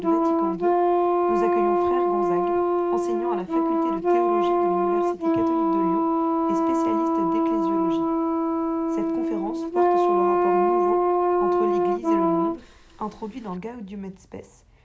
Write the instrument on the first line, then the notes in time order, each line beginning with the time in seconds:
saxophone
0.00 E4
0.56 F4
3.44 E4
3.99 F4
5.15 E4
9.69 F4
11.99 E4